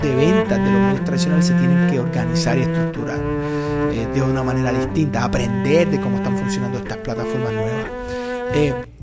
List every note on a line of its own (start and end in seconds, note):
0.00 0.46 A3
0.46 0.95 G3
0.98 1.95 F3
1.95 2.93 E3
2.96 3.95 D3
3.96 4.88 C3
4.88 6.85 G3
6.88 7.86 A3
7.86 8.84 B3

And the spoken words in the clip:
de ventas de los medios tradicionales se tienen que organizar y estructurar eh, de una manera distinta, aprender de cómo están funcionando estas plataformas nuevas. Eh,